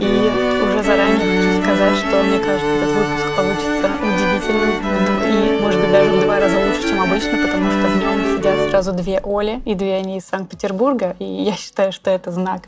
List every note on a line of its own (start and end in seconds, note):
0.00 0.41 B2
0.00 0.81 B3
0.00 0.80 F#4
0.00 0.81 D5
0.41 0.81 B3
0.81 1.00 A3
0.81 1.21 C#4
0.81 1.63 A4
0.81 1.18 E5
1.00 1.20 G3
1.18 1.61 F#3
1.18 2.01 D4
1.18 1.58 F#5
1.61 2.01 G3
1.61 2.01 B4
1.61 2.41 E5
2.01 2.41 A3
2.01 2.41 C#4
2.01 3.98 A4
2.42 3.61 D3
2.42 5.20 D4
2.42 4.02 F#5
3.61 3.81 D4
3.82 4.01 C#4
3.98 4.40 B3
3.98 4.38 B4
3.98 4.40 G5
4.40 4.80 A3
4.40 4.83 F#4
4.40 4.80 F#5
4.81 5.21 G3
4.81 5.20 B4
4.81 5.42 E5
5.20 5.59 A3
5.20 5.60 C#4
5.20 7.60 A4
5.42 6.40 D5
5.59 6.39 D3
5.59 6.41 F#4
6.39 6.59 C#4
6.39 6.62 E4
6.39 6.80 E5
6.62 6.80 B3
6.62 6.82 D4
6.80 7.00 C#4
6.80 7.02 E4
6.80 7.20 G5
7.00 7.20 A3
7.00 7.21 C#4
7.20 8.01 D4
7.20 7.60 D4
7.20 7.60 F#5
7.60 8.00 G3
7.60 7.99 B4
7.60 8.42 E5
7.99 8.39 A3
7.99 8.39 C#4
7.99 8.19 A4
8.22 8.41 G4
8.39 8.79 D3
8.39 8.79 A3
8.39 8.81 F#4
8.39 8.82 D5